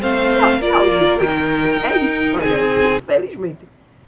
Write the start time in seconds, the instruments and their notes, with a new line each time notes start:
0.00 cello A3, viola C4, violin C5 F5
0.58 cello A#3, viola F4, violin A#4 D5
1.19 cello D#3, viola D#4, violin G5
1.76 cello D#4
2.39 cello C4, violin G#4 G#5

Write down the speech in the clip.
tchau, tchau, Gil. É isso, tá ligado? Infelizmente.